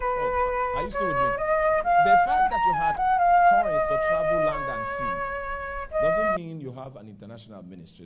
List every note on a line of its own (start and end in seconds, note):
0.00 0.90 B4
0.92 1.37 C#5
1.37 1.83 D#5
1.83 2.26 F5
2.26 2.48 F#5
2.50 2.73 A#5
2.73 2.95 G#5
2.96 3.18 F#5
3.18 3.62 F5
3.62 4.51 D#5
4.51 5.88 C#5
5.91 6.36 D#5